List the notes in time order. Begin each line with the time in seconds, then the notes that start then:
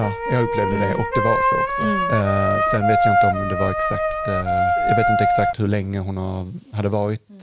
0.00 A#4
1.11 C5
1.66 C#5
2.23 D#5
2.80 F5
3.32 D#5
4.44 F5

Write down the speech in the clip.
Ja, jag upplevde det Mm. och det var så också. Mm. Eh, sen vet jag inte om det var exakt, eh, jag vet inte exakt hur länge hon har, hade varit Mm.